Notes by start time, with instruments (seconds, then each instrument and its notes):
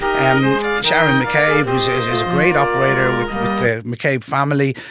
0.00 cello D#4, saxophone G4, oboe A#4 D#5
0.40 cello G#3, saxophone G#4, oboe C5
0.61 oboe D5 F5
0.82 cello D#3, saxophone A#4, oboe D#5 G5
1.23 cello A#3, oboe D5 F5
1.46 saxophone G#4
1.61 cello C4, saxophone G4, oboe C5 D#5
1.85 cello A#3
2.05 cello A3, saxophone F4
2.26 cello F3
2.43 cello A#3, oboe A#4 D5
2.88 cello G#3
3.26 cello G3, saxophone A#3, oboe D#5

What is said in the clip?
um, Sharon McCabe, who's is, is a great operator with with the McCabe family,